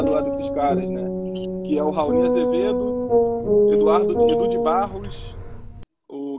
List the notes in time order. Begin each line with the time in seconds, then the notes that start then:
0.00 C#4
0.68 F#3
2.07 B3
3.09 A#3
3.45 G#3
4.14 A#3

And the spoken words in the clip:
do lado desses caras, né? Que é o Raoni Azevedo, Eduardo, Edu de Barros, o